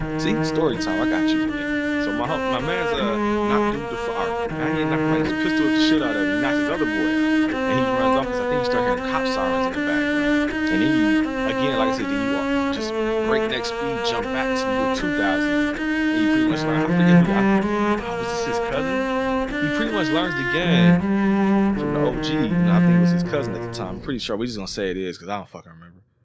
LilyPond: \new Staff \with { instrumentName = "cello" } { \time 4/4 \tempo 4 = 80 dis4 dis'4 d'4 c'8 ais8 | gis4 ais4 dis4 dis'4 | d'4 dis'4 c'4 b4 | c'4 d'4 dis'4 c'4 |
cis'4 a4 ais4 c'4 | d'4 dis'4 dis8 f8 g8 gis8 | ais4 c'4 d'8 dis'8 f'8 f8 | g4 d8 dis8 f4 ais,4 | }